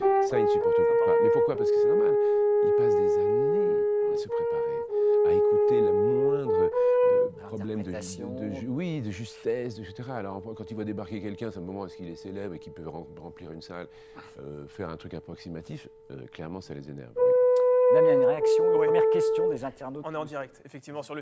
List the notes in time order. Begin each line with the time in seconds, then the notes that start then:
0.00 G4
0.32 G#4
0.61 A#4
1.54 G#4
4.29 A#4
4.89 G#4
6.45 A4
6.72 B4
7.33 A4
17.15 B4
18.38 A4